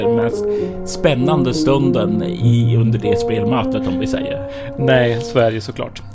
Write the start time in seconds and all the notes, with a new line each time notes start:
0.01 A#3
0.31 G#3
0.59 F#3
1.20 F3
1.51 D#3
1.80 F3
2.39 A#2
3.03 A#3
3.60 C4
4.19 C#4
4.78 A#3